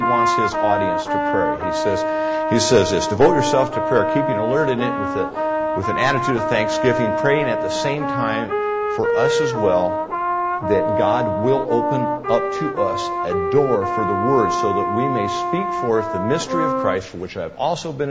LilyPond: \new Staff \with { instrumentName = "trombone" } { \time 4/4 \tempo 4 = 113 f'4 dis'4 d'4 dis'4~ | dis'2 d'4 dis'4~ | dis'4 cis'4 dis'4 f'4 | dis'2. cis'4 |
gis'4 ais'4 dis'4 f'4 | dis'2 d'4 g'4 | f'4 g'4 f'2~ | f'2 e'4 c'4 | }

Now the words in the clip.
wants his audience to pray. He says, he says this, devote yourself to prayer, keeping alert in it with, a, with an attitude of thanksgiving, praying at the same time for us as well that God will open up to us a door for the Word so that we may speak forth the mystery of Christ for which I have also been